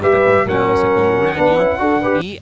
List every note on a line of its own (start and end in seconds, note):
0.00 0.45 G3
0.00 0.47 G4
0.00 0.45 B4
0.00 0.47 E5
0.45 1.36 F#3
0.45 1.36 C#4
0.45 1.34 A#4
0.45 2.22 F#5
1.34 1.57 B3
1.34 1.57 D4
1.34 1.79 B4
1.57 1.79 C#4
1.57 1.78 E4
1.78 2.22 D4
1.78 2.01 F#4
1.78 2.01 A4
2.01 2.22 G4
2.01 2.22 B4